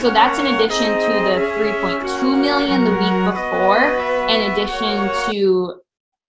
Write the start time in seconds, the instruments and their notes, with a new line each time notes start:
0.00 cello A#3, trombone C#4, violin C#5, trumpet F#5
0.67 cello C4, trombone D#4, violin G#4, trumpet D#5
1.34 cello C#4, trombone C#4, trumpet E5
2.01 cello A#3, violin F#4, trumpet F#5
2.65 cello F#3, trombone F#4, violin A#4
3.31 cello B3, violin B4, trumpet D#5
3.99 trumpet E5
4.67 cello A#3, violin C#5, trumpet F#5